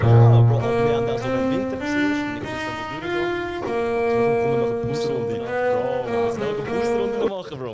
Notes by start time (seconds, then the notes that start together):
0.01 A#2
0.60 A#3
1.21 C4
1.80 D4
2.44 D#4
3.01 F4
3.65 A#3
5.47 B3
6.06 A#3
6.36 G#3
6.67 A#3